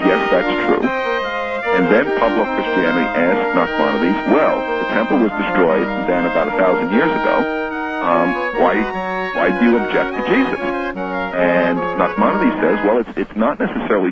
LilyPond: <<
  \new Staff \with { instrumentName = "trumpet" } { \time 4/4 \tempo 4 = 148 dis''4 f''4 g''4 f''4~ | f''4 g''2 f''4~ | f''4 g''2.~ | g''4 f''4 dis''8 f''4.~ |
f''4 g''2 fis''4 | gis''4 ais''2 gis''4 | fis''4 gis''2 fis''8 f''8 | dis''4 cis''2 b'4 | }
  \new Staff \with { instrumentName = "oboe" } { \time 4/4 ais'2 dis''2 | d''8 c''8 ais'4 c''2 | ais'2. c''4~ | c''4 f'4 ais'4 c''4 |
ais'1 | cis''4. b'8 cis''4. b'8 | ais'4 dis''4 cis''8 c''8 ais'4 | c''4 cis''8 b'8 ais'4 gis'4 | }
  \new Staff \with { instrumentName = "saxophone" } { \time 4/4 g'4 f'4 c''2 | ais'8 gis'8 g'8 f'8 dis'2 | d'4 dis'2.~ | dis'4 d'4 dis'2 |
d'4 dis'2. | f'4 fis'2 f'4 | fis'2 f'4 cis'4 | gis'2 dis'2 | }
  \new Staff \with { instrumentName = "bassoon" } { \time 4/4 dis'4 d'4 c'8 ais8 gis4 | ais4 dis'8 d'8 c'8 ais8 gis4 | ais4 dis4 dis'8 d'8 c'8 ais8 | gis8 g8 gis8 f8 g4 gis4 |
ais4 dis2 dis'4 | cis'8 b8 ais8 gis8 fis4 cis'4 | dis'8 cis'8 b4 cis'4 fis4 | gis8 fis8 f4 g4 gis4 | }
>>